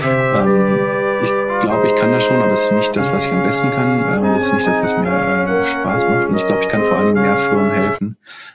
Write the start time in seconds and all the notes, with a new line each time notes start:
0.00 C3 G4 C5 E5
0.42 G3 B4 D5
1.48 F4
1.69 G#3 D#4 C5
2.95 C#3 C#4 G#4 F5
4.20 C4 D#4 G#5
4.41 C#4
4.65 D#4
4.82 F#5
5.04 C#4 F5
5.45 A#3 A#4 F#5
5.88 G#3 F4 F5
6.28 F#3 A#4 D#5
6.74 G#3 C4 G#4
7.14 C#3 C#4 F5
7.56 E5